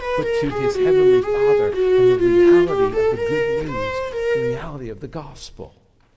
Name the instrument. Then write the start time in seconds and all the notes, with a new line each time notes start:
viola
0.00 B4
0.23 A#4
0.50 G#4
0.75 F#4
1.22 G#4
1.73 F#4
2.19 F4
2.67 G4
2.92 A4
3.16 A#4
3.67 C5
4.12 A#4